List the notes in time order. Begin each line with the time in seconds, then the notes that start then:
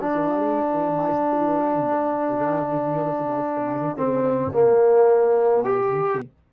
0.00 D4
3.96 C4
4.52 A#3
5.64 G4